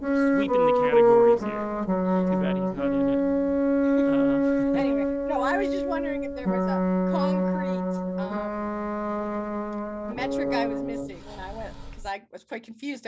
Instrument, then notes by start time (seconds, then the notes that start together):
bassoon
0.00 C#4
0.47 B3
0.90 A#3
1.40 G#3
1.86 F#3
2.76 C#4
6.44 F#3
8.29 G#3
10.15 C#3